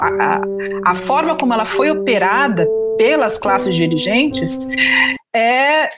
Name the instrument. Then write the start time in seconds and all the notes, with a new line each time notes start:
tuba
0.01 G3
0.87 F#3
1.70 G3
2.54 A3
3.44 B3
4.30 C4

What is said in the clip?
a, a, a forma como ela foi operada pelas classes dirigentes é,